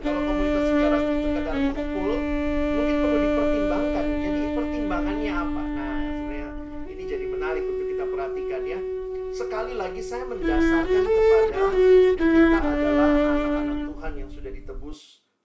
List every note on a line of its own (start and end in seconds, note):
0.03 1.51 D4
1.51 1.72 C#4
1.75 6.86 D4
6.86 10.42 F#4
10.42 10.85 E4
10.85 11.05 F#4
11.05 11.49 A4
11.53 11.71 G4
11.71 12.15 F#4
12.19 12.61 E4
12.61 13.92 D4